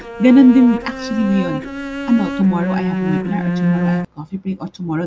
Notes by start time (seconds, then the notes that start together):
0.00 A#3
0.81 C4
1.64 C#4
2.44 F#3
3.25 F3